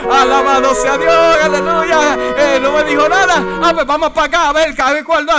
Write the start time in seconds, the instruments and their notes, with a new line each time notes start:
0.00 bassoon A#3, clarinet F#4, oboe C#5, flute F#5
0.25 flute E5
0.46 bassoon B3, flute D#5
0.69 clarinet G#4, oboe B4
0.85 clarinet A4
0.91 bassoon E3, clarinet G#4, flute C#5
1.38 bassoon F#3, clarinet F#4, oboe A#4
1.87 bassoon B2, oboe B4, flute D#5
2.36 bassoon G#3, clarinet E4, flute E5
2.61 clarinet F#4, flute D#5
2.83 bassoon E3, clarinet G#4, flute C#5
3.30 bassoon F#3, clarinet F#4, oboe A#4
3.53 clarinet E4